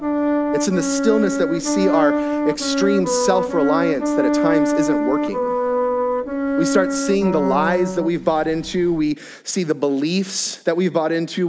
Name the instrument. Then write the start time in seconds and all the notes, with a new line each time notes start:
bassoon
0.00 D4
0.68 C#4
1.63 D4
2.59 C#4
3.03 B3
3.47 C#4
3.99 D4
5.31 B3
6.24 C#4
7.20 F#3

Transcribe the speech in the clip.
It's in the stillness that we see our extreme self reliance that at times isn't working. We start seeing the lies that we've bought into. We see the beliefs that we've bought into.